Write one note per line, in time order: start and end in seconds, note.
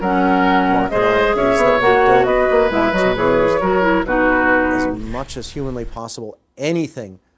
0.00 0.91 F#3
0.00 0.90 C#4
0.00 0.90 A#4
0.00 0.88 F#5
0.88 1.35 G#3
0.88 1.80 G#4
0.88 1.36 C5
0.88 1.34 D#5
1.35 1.57 C#4
1.35 2.26 C#5
1.35 1.80 E5
1.57 1.79 B3
1.80 2.24 A#3
1.80 2.69 F#4
1.80 2.24 F#5
2.24 2.47 B3
2.24 3.60 B4
2.24 2.69 D#5
2.50 2.70 A#3
2.69 2.92 G#3
2.69 2.91 E4
2.69 2.93 E5
2.92 3.14 F#3
2.92 3.15 F#4
2.92 3.15 D#5
3.15 3.61 E3
3.15 3.60 G#4
3.15 4.05 C#5
3.60 4.04 F#3
3.60 3.81 F#4
3.60 4.05 A#4
3.81 4.03 E4
4.04 4.95 B2
4.04 4.97 D#4
4.04 4.97 F#4
4.04 4.95 B4